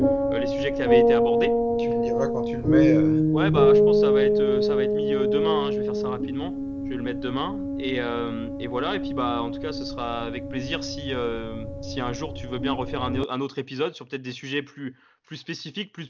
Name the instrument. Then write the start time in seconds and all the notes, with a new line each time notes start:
tuba
0.00 C#4
0.85 A#3
2.64 D#3
3.54 G#3
6.18 C#4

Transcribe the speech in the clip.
les sujets qui avaient été abordés. Tu me diras quand tu le mets. Ouais, bah, je pense que ça va être, ça va être mis demain. Hein, je vais faire ça rapidement je vais le mettre demain. Et, euh, et, voilà. Et puis, bah, en tout cas, ce sera avec plaisir si, euh, si un jour tu veux bien refaire un, autre épisode sur peut-être des sujets plus, plus spécifiques, plus,